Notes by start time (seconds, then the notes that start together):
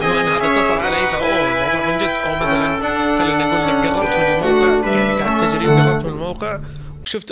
0.00 C4 G#4 D#5 G#5
0.39 C#4 C#5 E5
0.78 D#4 F#4 B4 F#5
1.20 E4 G#5
1.99 G5
2.38 C#4 A4
2.79 D4 F#5
3.61 C#4
4.00 B3 B4 G5
4.42 A3 F#4 F#5
4.82 G3 B4 E5
5.24 A3 C#4 A4
5.63 D3 A3 F#5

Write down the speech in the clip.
بما أن هذا اتصل علي فأوه الموضوع من جد. أو مثلا خلينا نقول إنك قربت من الموقع يعني قاعد تجري وقربت من الموقع وشفت